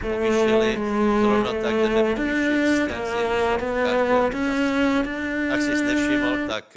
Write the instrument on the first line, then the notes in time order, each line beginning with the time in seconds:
cello
0.02 A3
0.75 G#3
1.45 A3
2.17 D4
2.90 A#3
3.59 B3
4.32 C#4
5.04 D4